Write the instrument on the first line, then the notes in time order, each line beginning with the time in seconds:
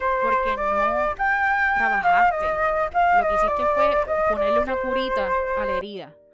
flute
0.00 C5
0.56 D5
1.18 G5
2.03 F5
2.31 D#5
2.93 F5
3.22 D#5
3.47 D5
4.06 D#5
4.36 D5
4.67 C5